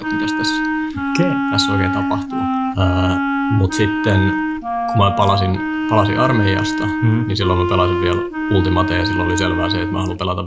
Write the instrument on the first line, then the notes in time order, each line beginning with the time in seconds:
clarinet
0.00 D#4
0.92 C#4
2.28 C4
2.76 C#4
3.67 D#4
4.61 A#3
5.53 D#4
7.38 F4
8.30 D#4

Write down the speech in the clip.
että mitäs tässä. Okay. tässä oikein tapahtuu. Mutta sitten kun mä palasin, palasin armeijasta, mm. niin silloin mä pelasin vielä Ultimate ja silloin oli selvää se, että mä haluan pelata